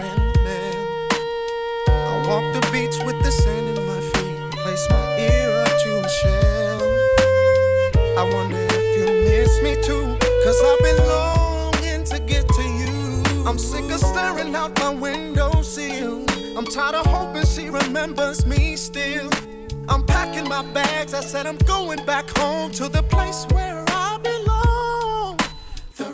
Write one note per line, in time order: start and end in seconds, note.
0.00 4.53 A#4
4.56 6.79 D5
6.79 7.92 C5
7.93 8.50 A#4
8.51 10.18 A4
10.18 11.32 B4
11.32 24.90 A4